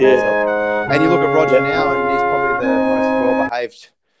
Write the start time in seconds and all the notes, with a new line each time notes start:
0.00 G#3 D#4 C5 G#5
0.46 F#5
0.85 C#3 C#4 G#4 F5
1.75 C#4 F4
2.61 C4 D#4 C5 G#5